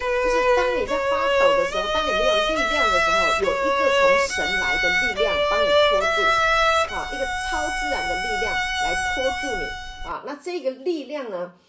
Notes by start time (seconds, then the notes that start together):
0.00 B4
0.87 C#5
1.71 D#5
2.56 E5
3.43 C#5
4.29 F#5
5.16 D5
6.00 E5
6.88 F#5